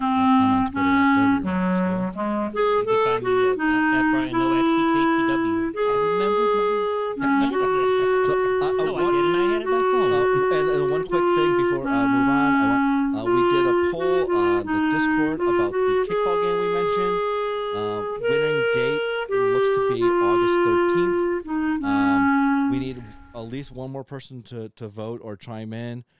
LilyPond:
\new Staff \with { instrumentName = "clarinet" } { \time 4/4 \tempo 4 = 84 c'4 cis'4 fis4 gis8 gis'8 | a'8 fis'8 dis'4 e'2 | gis'2 cis'8 fis'4.~ | fis'8 f'4 fis'2 f'8~ |
f'8 cis'2 f'4 fis'8 | f'8 dis'4 f'8 fis'8 gis'4.~ | gis'4. ais'4. g'4 | f'2 dis'8 cis'4. | }